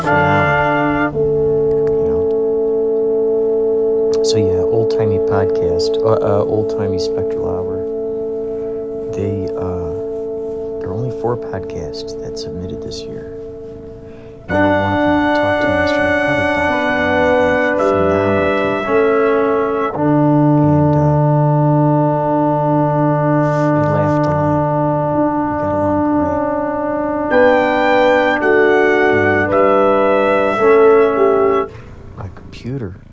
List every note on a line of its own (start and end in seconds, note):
0.00 1.11 D3
0.00 1.12 D4
0.00 16.64 A4
0.00 1.12 F5
1.12 14.49 A3
1.12 14.48 C#4
1.12 14.48 E5
14.48 15.58 D4
14.48 18.84 D4
14.48 17.75 F#5
15.62 16.67 C#4
16.67 17.76 B3
16.67 18.87 B4
17.77 18.87 G3
17.77 19.95 E5
18.84 19.95 A3
18.84 19.93 C#4
18.84 27.29 A4
19.94 25.13 D3
19.94 30.58 D4
19.94 27.30 F#5
25.14 26.20 D4
26.20 27.29 C#4
27.29 28.40 B3
27.29 28.38 B4
27.29 28.39 G5
28.40 29.49 A3
28.40 29.47 F#4
28.40 29.50 F#5
29.47 30.58 G3
29.47 30.56 B4
29.47 31.69 E5
30.57 31.67 A3
30.57 31.68 C#4
30.57 31.12 A4
31.15 31.70 G4